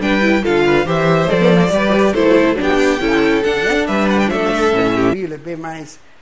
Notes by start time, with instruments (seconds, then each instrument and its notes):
0.00 cello G3, viola D4, violin B4 G5
0.21 viola E4
0.42 cello D3, viola F4, violin A4 F5
0.66 violin B4
0.85 cello E3, viola G4, violin C5 E5
1.27 cello F3, viola A4, violin D5
1.70 cello G3, viola G4, violin B4
2.13 cello A3, viola E4, violin A4 C5
2.56 cello B3, viola D4, violin G4
2.62 violin G5
3.00 cello C#4, viola E4, violin A4
3.43 viola D4, cello D4, violin F#5
3.87 cello G3, violin B4 E5
4.09 violin F#5
4.19 violin G5
4.29 cello A3, violin A4 E5
4.71 cello A2, viola C#4
4.95 violin G4